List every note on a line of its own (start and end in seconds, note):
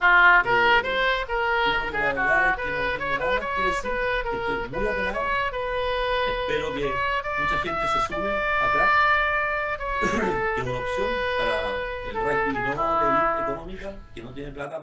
0.01 0.43 F4
0.44 0.83 A#4
0.83 1.25 C5
1.28 1.92 A#4
1.92 2.13 G#4
2.16 2.57 F#4
2.57 2.99 B4
2.99 3.19 C#5
3.19 3.40 B4
3.40 3.83 C#5
3.83 4.24 B4
4.24 4.67 A#4
4.72 5.13 B4
5.13 5.52 C#5
5.52 6.79 B4
6.81 7.23 C#5
7.23 7.65 D5
7.66 8.08 E5
8.11 9.79 D5
9.79 10.21 C#5
10.21 10.63 A4
10.65 12.14 B4
12.14 12.53 A4
12.53 12.74 G#4
12.76 13.61 E4